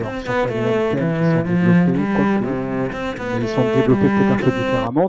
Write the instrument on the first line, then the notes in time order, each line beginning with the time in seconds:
cello
0.03 C4
0.25 B3
0.48 A3
0.99 E3
1.45 F3
1.97 G3
2.42 C3
2.92 C4
3.17 B3
3.41 A3
3.90 G3
4.41 C4